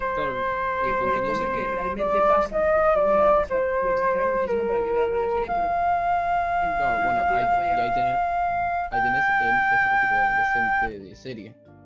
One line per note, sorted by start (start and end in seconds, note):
0.00 1.97 C5
1.98 2.47 D5
2.51 2.95 D#5
2.95 3.45 D5
3.49 4.46 C5
4.46 5.45 A#4
5.47 8.90 F5
8.90 10.88 G5